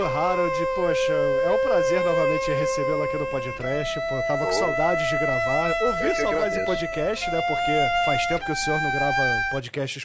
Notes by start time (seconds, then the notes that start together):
0.00 C5
3.61 E5
7.19 F5
8.40 G5